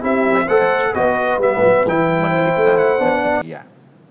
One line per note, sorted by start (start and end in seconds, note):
0.00 0.47 C4
0.00 0.46 E4
0.00 0.44 G4
0.00 0.48 E5
0.44 0.93 A3
0.44 0.94 A4
0.44 0.89 C5
0.44 0.94 F#5
0.92 1.37 B3
0.92 1.40 F#4
0.92 2.28 B4
0.92 1.40 D#5
1.37 1.60 G3
1.37 1.86 B3
1.37 1.87 E5
1.62 1.85 F#3
1.86 2.55 E3
1.86 2.98 E4
1.86 2.77 G5
2.28 3.19 C5
2.56 2.99 A3
2.77 3.42 F#5
2.98 3.42 B3
2.98 3.42 D4
3.22 3.42 D5